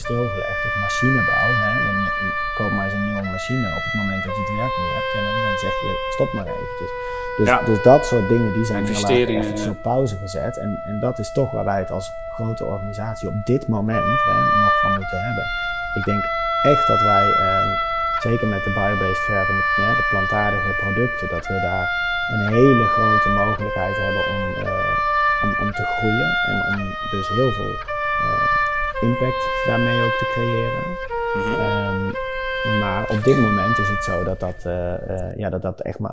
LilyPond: \new Staff \with { instrumentName = "oboe" } { \time 4/4 \tempo 4 = 56 d''2. e''4 | c''2 b'2~ | b'4 e''2.~ | e''4 d''4 f''4 e''4~ |
e''4 d''2. | f''4 d''4 c''4 d''4 | f''4 dis''4 d''4 c''4~ | c''4 ais'4 c''4 d''4 | }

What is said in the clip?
stilgelegd. Of machinebouw, hè, en, koop maar eens een nieuwe machine op het moment dat je het werk niet hebt. Ja, dan, dan zeg je, stop maar eventjes. Dus, ja. dus dat soort dingen, die zijn heel eventjes ja. op pauze gezet. En, en dat is toch waar wij het als grote organisatie op dit moment hè, nog van moeten hebben. Ik denk echt dat wij... Um, zeker met de biobased verf en de, de plantaardige producten, dat we daar een hele grote mogelijkheid hebben om, uh, om, om te groeien en om dus heel veel uh, impact daarmee ook te creëren. Mm -hmm. um, maar op dit moment is het zo dat dat, uh, ja, dat, dat echt maar